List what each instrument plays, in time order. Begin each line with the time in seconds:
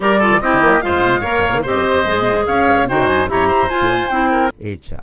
0.00 bassoon G3, clarinet G4, oboe A#4, flute D5
0.19 clarinet F4, oboe A4
0.41 bassoon C4, clarinet E4, oboe G4, flute D#5
0.61 bassoon A#3
0.81 bassoon G#3, clarinet F4, oboe C5, flute F5
1.20 bassoon A#3, clarinet A#4, oboe C#5
1.62 bassoon C4, clarinet G4, oboe C5, flute D#5
2.05 bassoon G#3, clarinet G#4
2.46 bassoon C#4, oboe C#5, flute F5
2.87 bassoon D#4, clarinet F#4, oboe C5, flute G5
3.06 flute G#5
3.27 bassoon E4, clarinet G4, oboe C#5, flute A#5
3.47 oboe C5
3.68 clarinet F4, bassoon F4, flute G#5
4.08 bassoon C4, clarinet E4, flute G5
4.31 oboe A#4